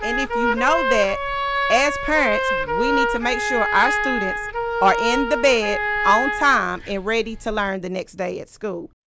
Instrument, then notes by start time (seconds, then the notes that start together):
oboe
0.00 G#4
0.29 A#4
0.56 C5
1.06 C#5
2.14 C5
2.66 A#4
3.21 G#4
4.53 A#4
5.60 G#4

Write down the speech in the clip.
And if you know that, as parents, we need to make sure our students are in the bed on time and ready to learn the next day at school.